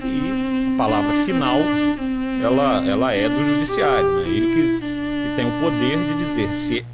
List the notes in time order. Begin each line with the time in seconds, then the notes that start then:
0.00 C4
0.87 D4
1.28 C4
1.43 D4
1.97 C4
3.14 D4
3.67 G4
4.25 E4
4.81 D4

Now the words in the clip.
e a palavra final ela, ela é do judiciário, né? Ele que, que tem o poder de dizer se